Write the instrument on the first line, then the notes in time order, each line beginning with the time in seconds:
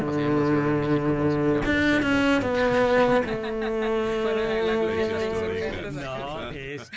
cello
0.00 D3
1.65 D4
2.02 C#4
2.41 B3
3.25 A3